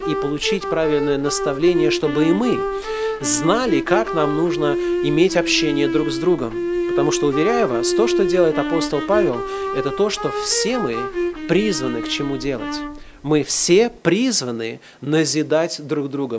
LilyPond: \new Staff \with { instrumentName = "viola" } { \time 4/4 \tempo 4 = 148 g'4 a'8 g'8 a'4 g'4 | f'4 d'4 g'4 a'4 | d'4 e'8 f'8 g'4 f'4~ | f'4 e'2. |
f'2 g'4 f'4~ | f'4 d'4 dis'8 f'8 g'4~ | g'4 gis'4 ais'8 gis'8 g'8 f'8 | dis'2. d'4 | }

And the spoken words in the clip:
и получить правильное наставление, чтобы и мы знали, как нам нужно иметь общение друг с другом. Потому что, уверяю вас, то, что делает апостол Павел, это то, что все мы призваны к чему делать. Мы все призваны назидать друг друга.